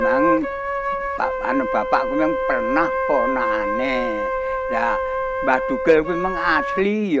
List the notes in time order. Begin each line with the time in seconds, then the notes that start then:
0.00 C5
0.42 C#5
1.20 C5
6.03 C#5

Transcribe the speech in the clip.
mang Pak anu bapak kuwi mang pernah ponakane. Lah Mbah Dugel kuwi mang asli